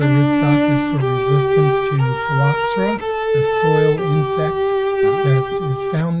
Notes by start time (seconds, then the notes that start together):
0.00 D4
1.00 G4
1.98 A#4
3.00 A4
3.97 G4